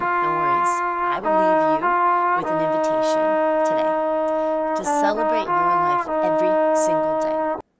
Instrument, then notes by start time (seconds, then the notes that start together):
trombone
0.00 F4
1.24 D#4
1.81 F4
2.43 D#4
4.83 D4
5.15 D#4
5.46 F4
6.06 D#4